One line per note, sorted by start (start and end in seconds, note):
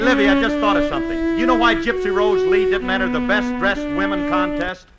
0.00 0.45 C#4
0.45 0.92 D4
0.92 1.86 E4
1.88 2.80 F#4
2.80 3.74 B3
3.74 4.67 D4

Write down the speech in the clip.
Livy, I just thought of something. Do you know why Gypsy Rose Lee didn't enter the best dressed women contest?